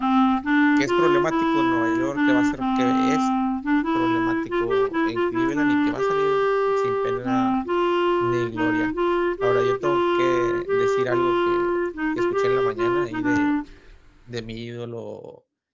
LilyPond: \new Staff \with { instrumentName = "clarinet" } { \time 4/4 \tempo 4 = 141 c'4 d'4 f'4 e'4~ | e'4 d'4 c'2~ | c'8 d'8 e'4. f'8 g'8 e'8 | f'8 e'8 d'4 g'2~ |
g'4 c'4 f'2 | dis'4 f'4 g'4 f'4~ | f'4 g'4 f'2 | dis'8 f'8 g'4 f'8. dis'16 d'4 | }